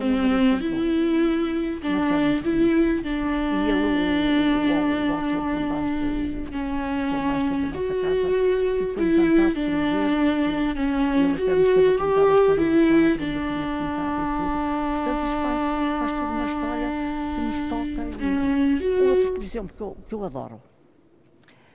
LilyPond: \new Staff \with { instrumentName = "viola" } { \time 4/4 \tempo 4 = 99 c'4 e'2 d'4 | e'4 d'2.~ | d'2~ d'8. cis'4~ cis'16~ | cis'8. fis'2 e'4 d'16~ |
d'4.~ d'16 cis'4 fis'4 g'16~ | g'8. e'4 d'2~ d'16~ | d'1~ | d'2 cis'4 fis'4 | }